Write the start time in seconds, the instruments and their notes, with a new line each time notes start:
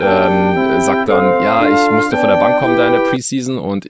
0.00 tuba A#3, trombone D4, horn G4, trumpet G5
0.55 tuba C4, trombone E4
1.06 tuba A3, trombone C4, horn C5, trumpet F5
1.56 tuba D4, trombone F4, horn A4
2.10 tuba B3, trombone D4, horn D5, trumpet G5
2.62 tuba E4, trombone G4, horn B4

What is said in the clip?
ähm, sagt dann, ja, ich musste von der Bank kommen da in der Preseason und